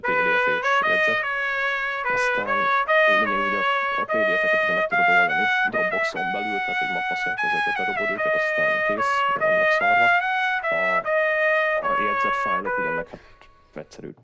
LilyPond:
\new Staff \with { instrumentName = "trumpet" } { \time 4/4 \tempo 4 = 147 b'4. cis''8 dis''4 cis''4~ | cis''4 b'4 cis''4 dis''4 | cis''2 dis''2 | f''4 fis''4 dis''8 e''8 fis''4~ |
fis''2 gis''4 fis''8 e''8 | dis''2 cis''4 dis''4 | f''4 fis''4 e''4 dis''4~ | dis''4 cis''2 b'4 | }